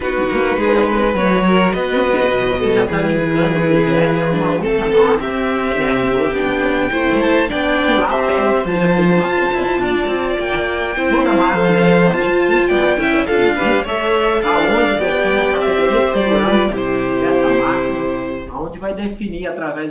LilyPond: <<
  \new Staff \with { instrumentName = "violin" } { \time 4/4 \tempo 4 = 104 b'2 cis''4 dis''4~ | dis''4 b'2. | a'4 e''2 g''4~ | g''8 a''8 g''4 e''4 a''4~ |
a''2 g''4. f''8~ | f''4 a''4 g''4 f''4 | e''4 f''4 g''4 e''4 | d''4 c''2. | }
  \new Staff \with { instrumentName = "violin" } { \time 4/4 fis'4 gis'8 b'4 ais'8 b'4~ | b'8 a'8 gis'2. | a'4 g'2. | c''4 d''4 c''2~ |
c''4 d''2 c''4~ | c''2 d''8 e''8 a'8 b'8 | cis''4 d''2~ d''8 c''8~ | c''8 b'8 g'2. | }
  \new Staff \with { instrumentName = "viola" } { \time 4/4 dis'2 fis'2~ | fis'4 e'2~ e'8 d'8 | c'2. d'4 | e'4 d'4 g'4 f'4~ |
f'2. e'4 | a'4 f'4. e'8 f'8 g'8 | a'2 g'2~ | g'8 f'8 e'2. | }
  \new Staff \with { instrumentName = "cello" } { \time 4/4 b8 ais8 gis4 fis4 b4 | b,4 e2. | a8 b8 c'2 b4 | a4 b4 c'4 f4 |
f'8 e'8 d'8 c'8 ais4 c'4 | f4 f'4 b8 cis'8 d'4 | a4 d'4 b4 c'4 | g4 c2. | }
>>